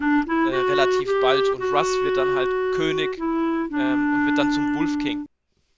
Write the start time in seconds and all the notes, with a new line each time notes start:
0.00 D4
0.26 E4
0.50 F#4
1.04 G4
1.57 F#4
3.17 E4
3.69 D4